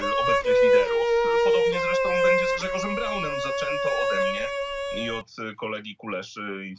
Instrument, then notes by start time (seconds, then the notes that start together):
violin
0.00 C#5
0.44 B4
0.86 A#4
1.73 C5
2.60 C#5